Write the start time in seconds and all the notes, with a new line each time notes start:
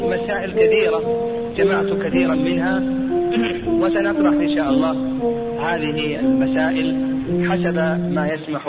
0.00 A#3
0.54 A3
1.03 A#3
1.56 G3
2.11 C4
3.09 F4
3.66 E4
4.14 D4
4.67 C4
5.19 A#3
6.20 C4
7.27 F3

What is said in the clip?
مسائل كثيرة جمعت كثيرا منها وسنطرح إن شاء الله هذه المسائل حسب ما يسمح